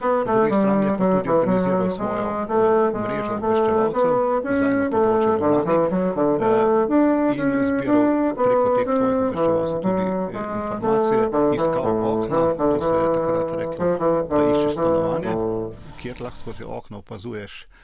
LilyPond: \new Staff \with { instrumentName = "bassoon" } { \time 4/4 \tempo 4 = 122 b8 a8 g4 fis8 e8 fis4 | gis4 a4 gis4 a4 | b4 cis'4 a4 d8 e8 | fis8 d8 a4 d'4 cis'4 |
d'4 b4 c'4 e4 | fis4 gis4 a4 d8 e8 | a,4 e8 d8 e2 | f8 e8 d4 e4 a,4 | }